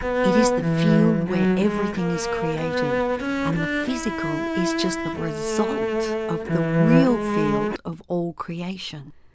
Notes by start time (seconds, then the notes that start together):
0.01 B3
0.61 E3
1.29 F#3
1.62 G#3
1.95 A#3
2.58 B3
3.20 C#4
3.56 D4
3.87 E4
5.16 A3
6.48 E3
7.06 G#3